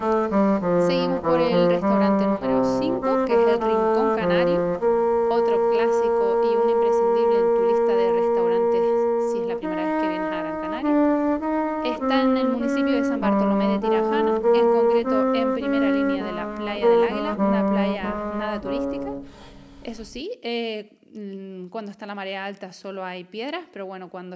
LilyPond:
\new Staff \with { instrumentName = "bassoon" } { \time 4/4 \tempo 4 = 100 a8 g8 f4 e8 f8 g4 | c4 c'8 ais8 a4 f4 | ais1~ | ais1 |
dis'2 d'4 dis'4 | c'4 cis'4 g4 a4 | ais4 c'4 cis'4 gis4 | ais8 gis8 g4 gis4 cis4 | }